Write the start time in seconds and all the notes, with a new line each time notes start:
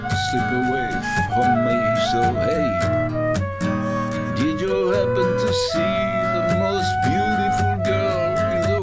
0.02 F#5
1.01 G#5
1.29 F#5
1.54 E5
2.05 F#5
2.33 E5
3.11 D#5
3.38 C#5
4.67 B4
5.68 E5
6.71 F#5
7.77 E5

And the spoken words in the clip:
slip away from me, so hey. Did you happen to see the most beautiful girl in the